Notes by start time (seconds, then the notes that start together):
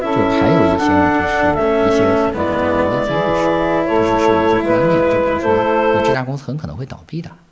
0.00 C#4 E4 A4 E5
0.78 D4 F#5
1.54 A3 C#4 E5
2.32 G#3 B3 E4 D5
3.06 E3 E4 G#4
3.85 A3 A4 C#5
4.62 G#3 B4
5.40 A3 A4 C5